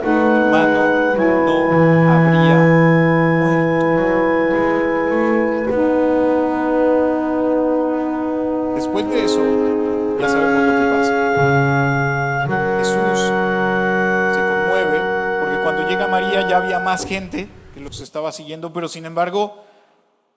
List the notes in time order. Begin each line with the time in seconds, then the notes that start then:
0.00 A3 D#4 B4 F#5
0.58 G#3
1.13 F#3 E4 G#5
1.70 E3
3.96 F#3
4.54 G#3
5.10 A3
5.69 B3 D#4 F#5
9.05 C4 G#4
10.18 C#4 F5
11.36 C#3
12.46 F#3 A#4 F#5